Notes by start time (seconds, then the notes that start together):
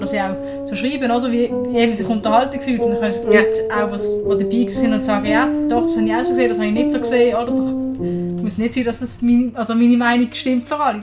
0.00 C#4
1.49 B3
1.73 A#3
1.97 F#3
2.24 C#4
2.77 A#3
3.24 A3
3.73 A#3
3.97 G#3
4.23 G3
4.74 C4
5.24 D4
5.75 E4
6.22 F4
6.75 D4
6.99 A#3
7.47 C4
7.99 F3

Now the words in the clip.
das ja auch so schreiben, oder? Wie, wie eben sich unterhalten gefühlt. Und dann können sich die Ja. Leute auch, was, die dabei sind und sagen, ja, doch, das habe ich auch so gesehen, das habe ich nicht so gesehen, oder? Doch, muss nicht sein, dass das meine, also meine Meinung stimmt für alle.